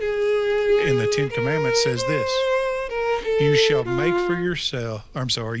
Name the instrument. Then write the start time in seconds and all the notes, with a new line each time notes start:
violin
0.00 G#4
1.29 A#4
1.96 C5
2.89 A#4
3.24 A4
3.85 F4